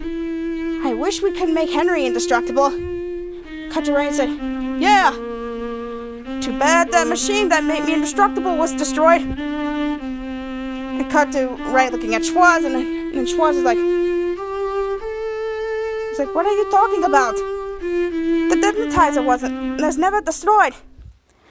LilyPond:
\new Staff \with { instrumentName = "viola" } { \time 4/4 \tempo 4 = 96 e'2 f'2~ | f'4. dis'8 d'4 c'4 | ais2 c'4 ais8 c'8 | d'4 c'2 d'4 |
c'2~ c'8 d'8 e'4~ | e'4 f'2 g'4 | a'2 g'2~ | g'8 f'8 e'4 d'4 c'4 | }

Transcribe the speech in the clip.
I wish we could make Henry indestructible. Cut to Ray and said, Yeah. Too bad that machine that made me indestructible was destroyed. And cut to Ray looking at Schwoz, and then, and then Schwoz is like, He's like, What are you talking about? The detonatizer wasn't, was never destroyed.